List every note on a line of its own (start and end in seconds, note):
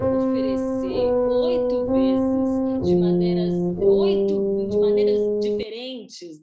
0.00 0.94 C4
0.95 1.87 B3
1.87 2.81 C4
2.81 3.75 F3
3.79 4.69 G3
4.69 5.62 G#3